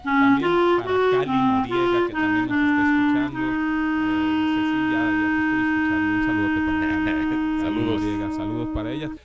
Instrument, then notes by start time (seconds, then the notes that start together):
clarinet
0.04 C#4
0.40 F4
0.83 F#4
1.25 C4
1.68 F4
2.11 D#4
2.47 D4
3.31 D#4